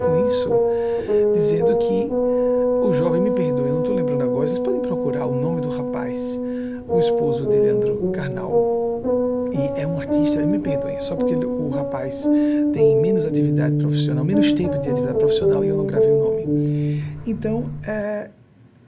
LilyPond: \new Staff \with { instrumentName = "tuba" } { \time 4/4 \tempo 4 = 113 b4 ais4 gis4 ais4 | b1~ | b1~ | b4 ais4 gis4 fis4 |
ais4 b4 cis'4 d'4 | cis'4 b4 cis'4 d'4 | a4 d2 d'8 cis'8 | b8 a8 g4 a4 d4 | }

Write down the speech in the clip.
com isso, dizendo que o jovem, me perdoe, eu não estou lembrando agora, vocês podem procurar o nome do rapaz, o esposo de Leandro Carnal. E é um artista, me perdoem, só porque ele, o rapaz tem menos atividade profissional, menos tempo de atividade profissional e eu não gravei o nome. Então, é,